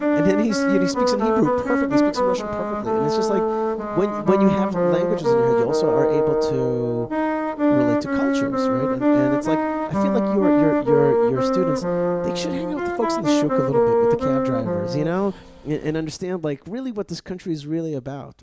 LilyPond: \new Staff \with { instrumentName = "bassoon" } { \time 4/4 \tempo 4 = 127 d'4 cis'4 b8 a8 b8 cis'8 | d'8 b8 gis4 a2 | gis4 g4 f4 ais4 | dis2. dis'4 |
d'4 cis'4 c'4 d'4 | dis'4 g4 d'4 ais4 | c'4 f2 f'8 e'8 | d'8 c'8 ais4 c'4 f4 | }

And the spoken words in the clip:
and then he's you know, he speaks in Hebrew perfectly, speaks in Russian perfectly, and it's just like when when you have languages in your head, you also are able to relate to cultures, right? And and it's like I feel like your your your your students. They should hang out with the folks in the shuk a little bit, with the cab drivers, you know, and, and understand like really what this country is really about.